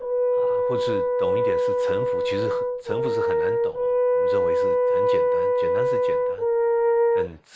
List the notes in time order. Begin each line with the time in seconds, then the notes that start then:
0.00 B4
2.86 A#4
3.74 B4
6.38 A#4